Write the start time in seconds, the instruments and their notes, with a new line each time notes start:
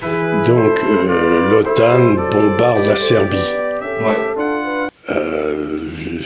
0.00 tuba E3, trombone E4, horn G#4, trumpet B4
0.53 tuba A3, horn A4, trumpet C5
1.07 tuba G#3, trombone F4, horn B4, trumpet D5
1.62 tuba A3, trombone E4, horn C5, trumpet C5
1.89 tuba G3
2.17 tuba F#3, trombone A4, trumpet D5
2.72 tuba G3, trombone G4, horn B4
2.99 tuba A3, horn C5
3.30 tuba B3, horn D5
3.80 tuba C#4, horn A4, trumpet E5
4.35 tuba D4, trombone F4, trumpet F#5
4.64 horn B4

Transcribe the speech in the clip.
Donc, euh, l'OTAN bombarde la Serbie. Ouais. Euh,